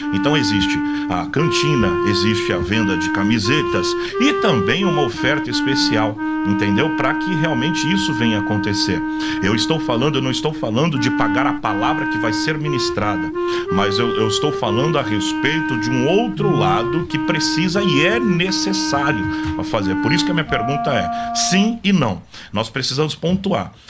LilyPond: \new Staff \with { instrumentName = "clarinet" } { \time 4/4 \tempo 4 = 88 d'2 f'2 | dis'4 f'4 g'4 f'8 dis'8 | d'4 dis'2.~ | dis'1 |
d'4 dis'4. f'8 dis'8 f'8 | g'4. f'8 dis'2 | f'4 dis'4 f'4 dis'4~ | dis'4 d'4 ais2 | }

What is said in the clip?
Então, existe a cantina, existe a venda de camisetas e também uma oferta especial entendeu? Para que realmente isso venha acontecer. Eu estou falando, eu não estou falando de pagar a palavra que vai ser ministrada, mas eu, eu, estou falando a respeito de um outro lado que precisa e é necessário fazer. Por isso que a minha pergunta é sim e não. Nós precisamos pontuar.